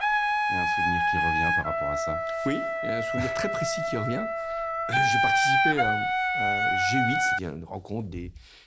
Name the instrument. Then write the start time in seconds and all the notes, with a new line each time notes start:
trumpet
0.00 G#5
1.63 E5
4.92 G5
5.77 F#5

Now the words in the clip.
il y a un souvenir qui revient par rapport à ça? Oui, il y a un souvenir très précis qui revient. J'ai participé à euh, G8, c'est-à-dire une rencontre des,